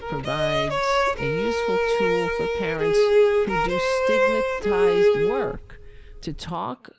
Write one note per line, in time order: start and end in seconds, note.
0.00 0.23 A#4
0.24 0.69 D#5
0.69 1.16 C#5
1.16 2.78 A#4
2.78 3.47 G#4
3.48 3.68 A#4
3.68 4.61 C5
4.61 5.53 G#4